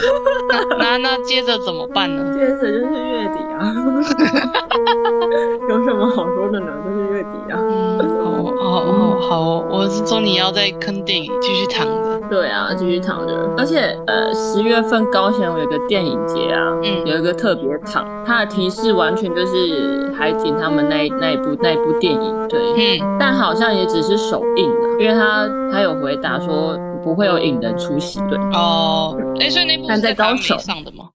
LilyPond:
\new Staff \with { instrumentName = "bassoon" } { \time 4/4 \tempo 4 = 64 b2 cis'4 dis'4 | e'4 ais4 b4 gis4 | a4 b4 e2 | b8 a8 gis8 fis8 e4 a4 |
b4 e2 gis4 | a8 b8 cis'8 a8 d'8 c'8 ais8 a8 | ais8 g8 a4 ais4 c'4 | f4 e8 f8 g4 c4 | }